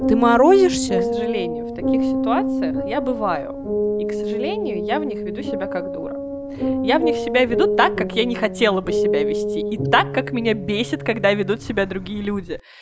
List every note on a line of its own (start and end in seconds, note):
0.00 0.88 C4
0.88 1.79 A#3
1.82 2.73 C4
2.74 3.64 C#4
3.64 5.44 G#3
5.44 6.57 C#4
6.60 7.00 C4
7.00 7.45 A#3
7.50 7.94 G#3
7.94 8.85 F#3
8.86 9.77 G#3
9.78 11.60 C#3